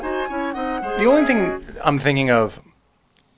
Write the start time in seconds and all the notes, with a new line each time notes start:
0.00 D#4 F#4 C5 G#5
0.28 C#4 E4 C#5
0.51 C4 D#4 D#5 F#5
0.81 G#3 G#4 C5
1.05 C#4 G#4 E5
1.32 F#4 D#5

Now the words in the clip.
the only thing I'm thinking of,